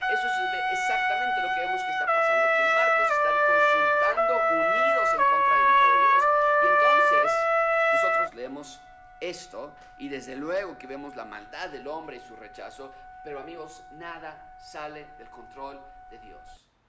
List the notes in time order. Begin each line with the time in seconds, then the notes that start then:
0.00 F#5
2.07 E5
3.09 D5
4.16 E5
5.18 C#5
6.20 D5
7.24 E5
8.25 F#5